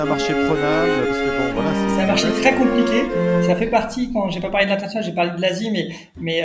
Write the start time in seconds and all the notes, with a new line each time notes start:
0.00 C#4 G#4 F5
0.54 C4 D#4 F#5
1.02 C#4 F5
1.53 G3 A#4 D#5
2.05 A3 C4 F4
2.59 A#3 C#5
3.08 F3 A3 C5